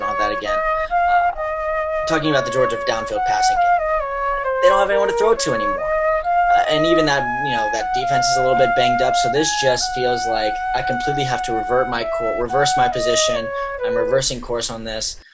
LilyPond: \new Staff \with { instrumentName = "flute" } { \time 4/4 \tempo 4 = 135 cis''4 dis''4 f''4 dis''4~ | dis''4 cis''2 fis''4 | f''8 dis''8 cis''4 c''4 ais'4 | cis''4 dis''4 f''4 dis''4 |
gis''4. fis''8 f''2~ | f''4 gis''4 fis''2~ | fis''2. e''4 | fis''4 dis''4 cis''4 b'4 | }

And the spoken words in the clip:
we don't have that again. Uh, talking about the Georgia downfield passing game, uh, they don't have anyone to throw it to anymore. Uh, and even that, you know, that defense is a little bit banged up. So this just feels like I completely have to revert my course, reverse my position. I'm reversing course on this.